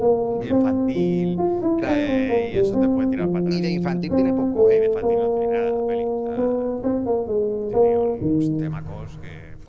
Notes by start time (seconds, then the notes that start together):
0.00 A#3
0.49 C4
0.94 F3
1.38 F4
1.61 E4
1.86 D4
2.06 C4
2.28 A#3
2.54 G3
2.73 C4
3.18 F3
4.10 C4
4.55 A3
5.02 A#3
6.36 B3
6.83 C4
7.05 A#3
7.27 G#3
7.73 A#3
8.21 D#3